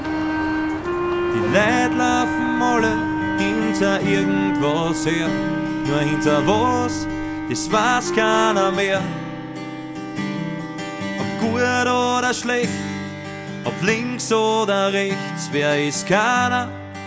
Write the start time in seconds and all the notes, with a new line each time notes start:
0.00 D#4
0.83 F4
1.61 D#4
4.01 D4
4.81 D#4
8.02 F4
8.81 D#4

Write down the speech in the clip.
Die Leute laufen alle hinter irgendwas her nur hinter was, das weiß keiner mehr. Ob gut oder schlecht, ob links oder rechts, wer ist keiner